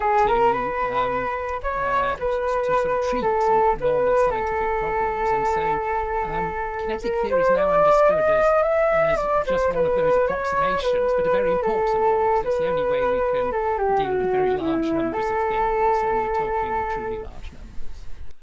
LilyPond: \new Staff \with { instrumentName = "flute" } { \time 4/4 \tempo 4 = 111 gis'8 ais'8 b'2 cis''4 | b'2 a'4 b'4 | a'1~ | a'4 ais'8 c''8 d''4 dis''4 |
e''4 d''8 c''8 b'4 cis''4 | b'4. a'4. b'4~ | b'4 a'8 g'8 fis'4 e'4 | a'1 | }